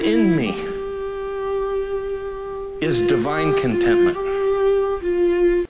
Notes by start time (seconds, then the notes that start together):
0.00 E4
0.44 G4
2.83 F4
3.24 G4
3.71 F4
4.14 G4
5.01 F4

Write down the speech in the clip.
in me is divine contentment.